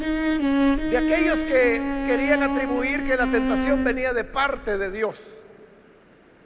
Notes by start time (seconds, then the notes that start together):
0.00 D#4
0.39 C#4
0.77 D#4
1.60 C#4
3.17 C4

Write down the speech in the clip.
de aquellos que querían atribuir que la tentación venía de parte de Dios.